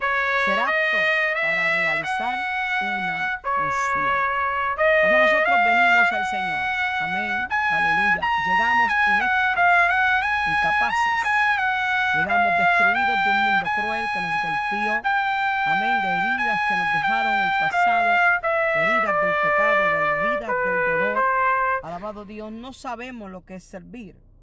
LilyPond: \new Staff \with { instrumentName = "trumpet" } { \time 4/4 \tempo 4 = 88 cis''4 dis''4 e''4 fis''4~ | fis''4 cis''2 dis''4 | f''4 fis''2 gis''4 | ais''4 gis''8 fis''8 f''8 fis''8 gis''4 |
ais''8 gis''8 fis''4 f''4 g''4 | gis''2 g''2 | gis''4 g''4 f''4 e''4 | d''2 b'4 c''4 | }